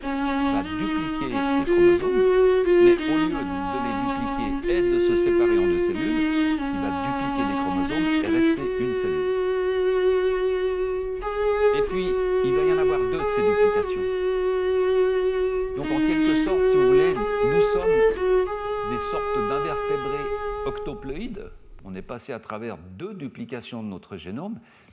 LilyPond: \new Staff \with { instrumentName = "viola" } { \time 4/4 \tempo 4 = 91 cis'4 dis'4 cis'8 f'8 fis'4 | f'8 dis'8 cis'2 f'4~ | f'4 dis'4 cis'2 | dis'8 e'8 fis'2.~ |
fis'4 gis'4 fis'2 | gis'4 fis'2. | dis'4 fis'4 gis'4 a'8 fis'8 | gis'1 | }